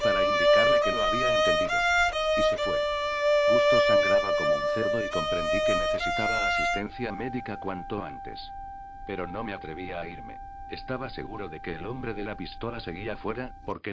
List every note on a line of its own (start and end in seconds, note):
0.00 0.82 D5
0.82 1.68 D#5
1.68 2.11 F5
2.12 2.55 D#5
2.57 5.11 D5
5.11 5.96 D#5
5.99 6.83 F5
6.83 13.69 G5